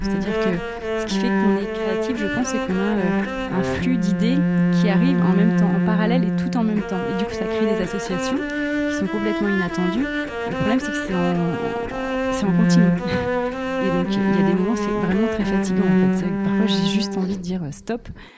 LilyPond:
\new Staff \with { instrumentName = "cello" } { \time 4/4 \tempo 4 = 111 g8 a8 ais8 a8 g4 a4 | d'8 c'8 ais8 g8 c'8 c8 f4~ | f1~ | f8 ais4 a4 ais8 c'8 d'8~ |
d'8. e'8. f'8 e'8 d'8 ais8 c'8 | d'8 c'8 ais4 c'4 f4 | b4 c'4 g4 gis4 | a8 g8 fis4 g2 | }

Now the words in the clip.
C'est-à-dire que ce qui fait qu'on est créatif, je pense, c'est qu'on a euh, un flux d'idées qui arrivent en même temps, en parallèle et tout en même temps. Et du coup, ça crée des associations qui sont complètement inattendues. Mais le problème, c'est que c'est en, c'est en continu. et donc, il y a des moments, c'est vraiment très fatigant, en fait. Parfois, j'ai juste envie de dire euh, stop